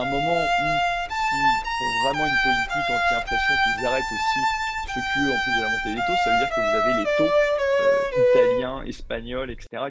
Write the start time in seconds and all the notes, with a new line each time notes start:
0.00 F5
1.09 A5
1.64 A#5
2.13 G5
2.69 F5
3.26 G5
3.77 A5
4.87 G5
5.97 F5
6.50 E5
7.04 D5
7.57 C#5
8.11 B4